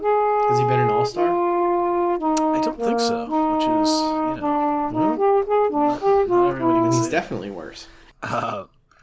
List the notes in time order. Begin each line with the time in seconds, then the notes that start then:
0.00 G#4
1.12 F4
2.18 D#4
2.75 A#3
3.27 D#4
4.37 D4
4.92 D#4
5.16 G4
5.45 G#4
5.70 D4
6.00 G4
6.26 F4
6.57 E4